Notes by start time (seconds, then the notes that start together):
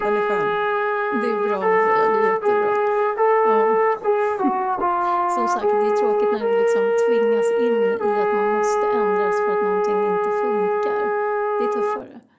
0.00 G#4
1.60 A4
2.41 G#4
3.16 A4
4.03 G#4
4.39 F#4
4.80 F4
5.60 G#4
6.40 A#4
7.99 G#4